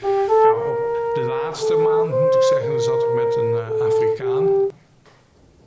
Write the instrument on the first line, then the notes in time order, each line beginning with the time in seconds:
horn
0.02 G4
0.28 A4
0.53 A#4
1.59 A4
2.09 C5
2.60 A#4
3.66 A4
4.19 G4